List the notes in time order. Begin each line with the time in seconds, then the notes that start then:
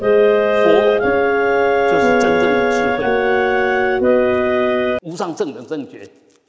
0.00 G#3 G#4 C5 D#5
0.99 C#4 C#5 F5
2.01 B3
3.00 A#3 F#4 F#5
4.00 B3 B4 D#5